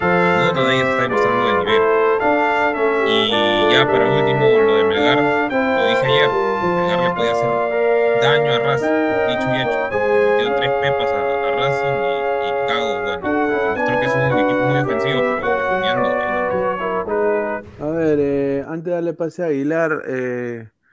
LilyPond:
<<
  \new Staff \with { instrumentName = "trumpet" } { \time 4/4 \tempo 4 = 109 f''4 e''4 d''4 c''4 | f''4 e''4 d''4 e''4~ | e''4 f''4 g''4 a''4~ | a''4 f''2. |
g''2 gis''4 f''4~ | f''1 | fis''4 gis''4 fis''4 e''4 | fis''4 d''4 cis''4 b'4 | }
  \new Staff \with { instrumentName = "horn" } { \time 4/4 c''2 b'4 a'4~ | a'4. g'8 f'4 ais'4 | a'2 c''4. ais'8 | c''4 d''2. |
dis''4. cis''8 c''4 cis''4~ | cis''1 | a'4 b'2 ais'8 b'8 | cis''4. b'4 ais'8 gis'4 | }
  \new Staff \with { instrumentName = "trombone" } { \time 4/4 a'4 g'4 f'4 e'4 | d'4 cis'4 d'2~ | d'16 cis'8. d'4 e'4 f'4~ | f'2 ais'2~ |
ais'4 dis'4 gis'2~ | gis'1 | fis'8 e'8 d'8 e'8 fis'4 g'4 | fis'2~ fis'8 e'8 dis'4 | }
  \new Staff \with { instrumentName = "tuba" } { \time 4/4 f4 c'4 gis4 a4 | d'4 a4 ais8 a8 g4 | a4 d'4 c'8 ais8 a8 g8 | f4 ais2. |
dis'8 cis'8 c'8 ais8 gis4 cis'4~ | cis'1 | d'8 cis'8 b8 cis'8 d'4 cis'8 b8 | ais8 fis8 b4 fis4 gis4 | }
>>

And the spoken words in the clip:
Ninguno de ellos está demostrando el nivel. Y ya para último, lo de Melgar, lo dije ayer, Melgar le podía hacer daño a Racing, dicho y hecho. Le metió tres pepas a, Racing y, Gago, bueno, demostró que es un equipo muy ofensivo, pero defendiendo ahí nomás. A ver, eh, antes de darle pase a Aguilar, eh,